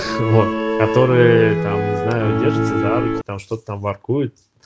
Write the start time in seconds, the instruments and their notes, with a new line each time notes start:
0.00 double bass A3, clarinet E4 C#5, viola C#5
0.54 viola A4
1.09 double bass E3, viola G#4, clarinet B4
1.65 clarinet B3
2.17 double bass A2, clarinet C#4 A4, viola E4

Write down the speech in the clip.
вот, которые там, не знаю, держатся за руки, там что-то там воркуют.